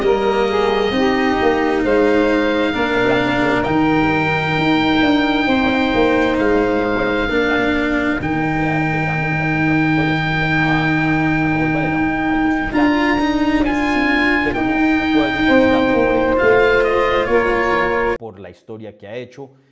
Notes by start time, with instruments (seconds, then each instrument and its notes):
0.00 tuba G3, cello A#3, saxophone A#4, oboe D#5
0.47 saxophone G#4
0.91 tuba C4, cello D#4, saxophone G4
1.41 tuba A#3
1.83 tuba G#3, saxophone C5, oboe F5
2.72 tuba A#3, cello D4, saxophone A#4
3.63 tuba D#3, cello D#4, oboe G5
4.57 tuba D#4
5.02 tuba D4
5.46 tuba C4, saxophone C5
5.94 tuba A#3
6.38 tuba G#3, oboe F5
7.28 tuba A#3, cello D4, saxophone A#4
8.20 tuba D#3, cello D#4, oboe G5
11.82 tuba D#4
12.71 tuba D4, cello F4, oboe A#5
13.20 cello D#4
13.65 cello F4, oboe G#5
14.53 cello D#4, tuba D#4, oboe G5
15.47 tuba C4, saxophone C5
15.93 tuba A#3
16.36 tuba A3, cello F4, oboe F5
16.83 oboe D#5
17.25 tuba A#3, saxophone A#4, oboe C#5